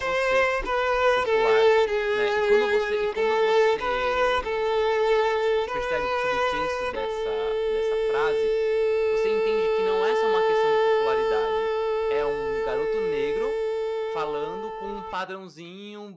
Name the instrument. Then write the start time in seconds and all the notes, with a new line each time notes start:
violin
0.00 C5
0.65 B4
1.25 A4
1.87 G#4
3.15 A4
3.79 B4
4.44 A4
5.67 B4
6.95 A4